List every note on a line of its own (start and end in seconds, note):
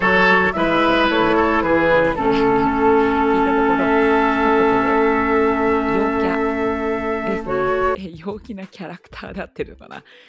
0.00 0.52 F#3
0.00 0.53 F#4
0.00 0.52 A4
0.00 0.52 C#5
0.52 1.09 G#3
0.52 2.16 E4
0.52 1.36 B4
0.52 1.06 E5
1.09 1.62 A3
1.09 1.61 C#5
1.36 1.63 A4
1.61 2.16 E3
1.61 2.15 G#4
1.61 2.16 B4
2.15 7.95 A3
2.15 7.43 C#4
2.15 7.95 A4
2.15 3.77 A4
3.77 7.42 E5
7.45 7.95 F#4
7.45 7.95 C#5